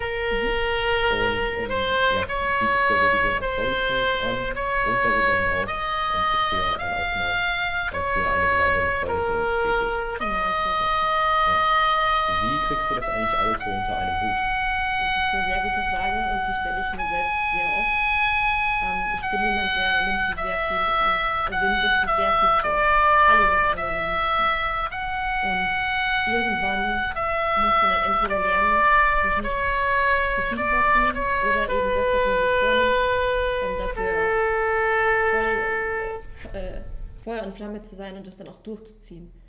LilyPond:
\new Staff \with { instrumentName = "oboe" } { \time 4/4 \tempo 4 = 53 ais'4. c''8 cis''4 c''4 | cis''4 dis''4 f''4 cis''4 | ais'4 dis''2~ dis''8 e''8 | fis''2. gis''4~ |
gis''4 fis''4 e''4 fis''8 e''8 | d''4 e''4 fis''2 | e''4 d''4 cis''4 d''8 cis''8 | b'2 a'2 | }